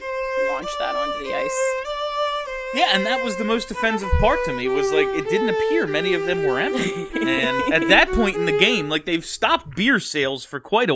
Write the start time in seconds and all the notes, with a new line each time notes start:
0.00 C5
0.62 D5
1.25 C5
1.84 D5
2.46 C5
3.74 B4
3.85 A4
4.02 B4
4.63 G4
5.25 A4
5.86 G4
7.12 E4
7.41 B4
7.73 E4
8.06 F#4
8.33 G#4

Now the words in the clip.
launch that onto the ice. Yeah, and that was the most offensive part to me was like it didn't appear many of them were empty. and at that point in the game, like they've stopped beer sales for quite a